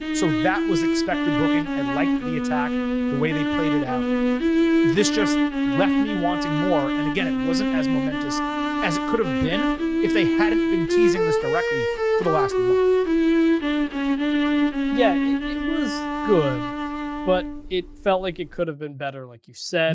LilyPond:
\new Staff \with { instrumentName = "viola" } { \time 4/4 \tempo 4 = 109 dis'4 e'4 d'4 cis'4 | b2 d'4 b4 | e'4 d'4 cis'4 d'4~ | d'4 c'4.~ c'16 d'4~ d'16~ |
d'8. c'8 d'8 e'2 f'16~ | f'16 a'8 ais'4 a'8 g'8 fis'4 e'16~ | e'8. d'8 cis'8 d'4 cis'4~ cis'16 | d'1 | }